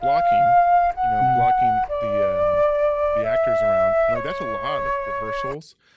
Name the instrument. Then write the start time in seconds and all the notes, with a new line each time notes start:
flute
0.00 F5
0.94 F#5
1.88 D5
3.23 E5
4.15 C#5